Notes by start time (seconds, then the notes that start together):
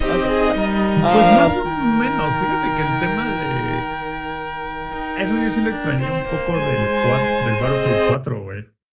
0.00 C4 D#4 G4 D#5
0.27 G#4
0.54 G3 A#4
1.09 A#3 D4 F5
1.63 D#3 D#4 G5
4.91 D#4
5.70 D4
5.99 C4 C5
6.24 A#3
6.54 G#3 G#5
7.61 C4 G#4 D#5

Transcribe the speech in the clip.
Ok, va. Pues Ah, más o menos, fíjate que el tema de... Eso yo sí lo extrañé un poco del, del Battlefield 4, güey.